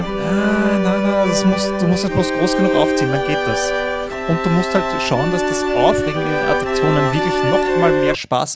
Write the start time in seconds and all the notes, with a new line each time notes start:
0.00 G3 G4 B4 D5
2.06 D#4 C5 G5
3.06 B3 D5
4.09 C4 E5 A5
5.11 D4 F#4 D5
6.13 B3 G4 G5
6.62 C4 E5 A5
7.14 D4 F#4 D5
7.66 C5